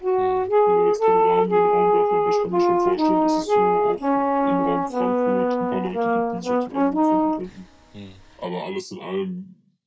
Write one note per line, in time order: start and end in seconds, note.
0.00 0.48 F#4
0.48 0.97 G#4
0.98 1.47 A4
1.47 2.46 G#4
2.47 2.95 F4
2.95 3.45 D#4
3.46 3.95 G#4
3.97 4.90 C#4
4.90 5.89 B3
5.91 6.41 A#3
6.43 6.67 B3
6.71 6.93 C#4
6.93 7.42 D#4